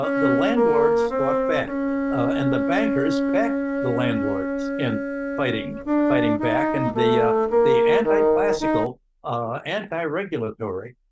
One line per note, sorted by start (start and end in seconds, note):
0.01 0.55 C#4
0.55 1.09 A#3
1.09 1.64 C4
1.66 5.85 C#4
5.85 6.39 D4
6.39 6.93 D#4
6.94 7.49 A3
7.50 8.02 A#3
8.02 8.57 D#3
8.60 8.86 D#4